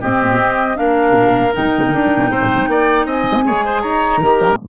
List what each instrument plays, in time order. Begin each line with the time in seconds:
0.00 clarinet C4, bassoon C4, oboe G4, flute D#5
0.75 bassoon A#3, clarinet D4, oboe A#4, flute F5
1.53 clarinet D#4, bassoon D#4, flute G5
1.93 bassoon D4
2.30 bassoon C4, oboe C5
2.67 bassoon A#3, oboe D5
3.05 bassoon C4, oboe D#5, flute G#5
3.43 bassoon G#3, clarinet G#4, oboe C#5
3.65 oboe C5
3.81 bassoon D#4, oboe C#5, flute A#5
4.21 bassoon D#3, clarinet G4, oboe A#4